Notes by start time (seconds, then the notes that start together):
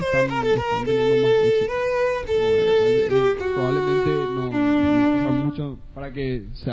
0.00 C5
0.29 A#4
0.43 A4
0.56 A#4
0.85 A4
1.67 B4
2.27 A4
3.09 G4
3.39 F#4
4.50 D4